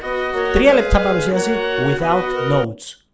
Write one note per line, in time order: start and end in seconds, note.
0.00 0.32 B3
0.00 0.64 F#4
0.00 0.33 D#5
0.00 0.65 D#5
0.32 0.66 A#3
0.32 0.63 C#5
0.63 1.31 G#3
0.63 1.31 G#4
0.63 1.30 B4
0.63 1.32 F5
1.31 1.97 A#3
1.31 2.64 F#4
1.31 1.99 C#5
1.31 2.01 F#5
1.97 2.64 B3
1.97 2.32 B4
1.97 2.64 D#5
2.34 2.64 A#4